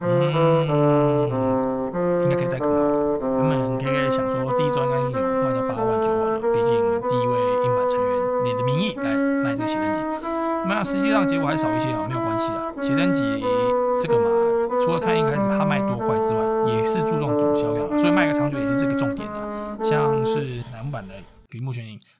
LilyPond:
\new Staff \with { instrumentName = "bassoon" } { \time 4/4 \tempo 4 = 94 f8 e8 d4 c4 f4 | d4 c4 c'4 b4 | c'4 a4 ais4 b4~ | b2 cis'4 dis'4 |
e'4 cis'4 dis'4 e'4 | cis'4 b4 ais4 b8 a8 | g4 a2 d4 | d'4 cis'4 gis4 a4 | }